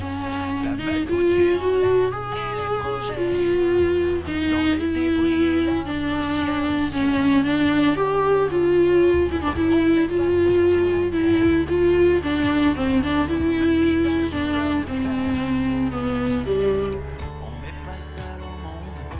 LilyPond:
\new Staff \with { instrumentName = "viola" } { \time 4/4 \tempo 4 = 113 cis'4. dis'8 f'4 fis'4 | gis'2 f'2 | dis'4 e'2 d'4~ | d'4 cis'4 d'4 g'4 |
f'4. e'16 d'16 e'4 f'4~ | f'4 e'4 f'4 d'4 | c'8 d'8 e'2 d'4 | c'2 b4 g4 | }